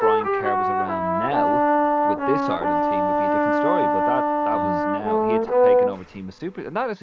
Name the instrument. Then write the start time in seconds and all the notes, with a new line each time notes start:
trombone
0.00 A4
0.24 G4
0.44 F#4
0.88 E4
1.32 D4
2.17 C#4
2.62 D4
5.03 A3
5.48 B3